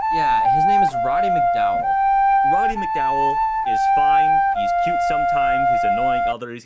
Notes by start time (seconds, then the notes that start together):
0.00 A5
0.44 G5
0.92 F5
1.81 G5
2.74 A5
3.64 G5
4.55 F5